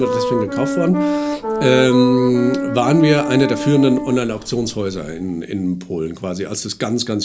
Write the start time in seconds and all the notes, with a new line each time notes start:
0.00 B3
0.45 C#4
0.91 D4
1.41 A3
1.87 B3
2.31 C#4
2.79 D4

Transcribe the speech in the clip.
wir deswegen gekauft worden, ähm, waren wir eine der führenden Online-Auktionshäuser in, in Polen quasi, als es ganz, ganz